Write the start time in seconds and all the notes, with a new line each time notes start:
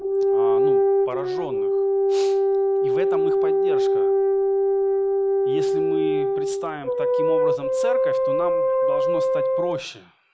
0.00 G4
1.10 F#4
1.47 G4
6.84 B4
7.60 C5